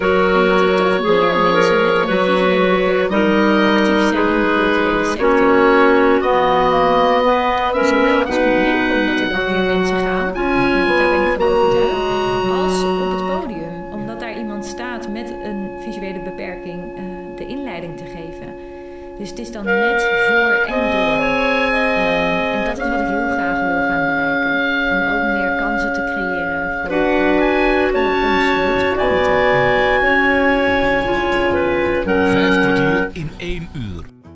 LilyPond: <<
  \new Staff \with { instrumentName = "oboe" } { \time 4/4 \tempo 4 = 58 cis''2. dis''4 | b'4 cis''4 dis''4. e''8 | fis''2 gis''4 ais''4~ | ais''4 gis''2.~ |
gis''2. f''4 | gis''2 f''2~ | f''2 fis''8 gis''8 a''4 | gis''2. fis''4 | }
  \new Staff \with { instrumentName = "clarinet" } { \time 4/4 ais'4 gis'8 ais'8 b'4 ais'4 | gis'4 fis'2 b'8 ais'8 | b'4 cis''2.~ | cis''1~ |
cis''1 | dis''8 cis''8 dis''4 cis''2~ | cis''2 b'4 cis''4 | d''4 cis''4. b'8 ais'4 | }
  \new Staff \with { instrumentName = "clarinet" } { \time 4/4 fis'4 gis'4 fis'4 dis'4~ | dis'4 cis'4 b8 ais8 b8 cis'8 | dis'4 fis'4 f'4 fis'4~ | fis'4 f'2.~ |
f'2. ais'4 | gis'1~ | gis'2 fis'2~ | fis'2 f'4 cis'4 | }
  \new Staff \with { instrumentName = "bassoon" } { \time 4/4 fis4 f4 fis4 g4 | gis4 ais4 b2 | b,4 fis4 cis'8 b8 ais8 gis8 | fis4 cis'2.~ |
cis'1 | c'2 cis'2~ | cis'2 d'4 cis'4 | b4 cis'4 cis4 fis4 | }
>>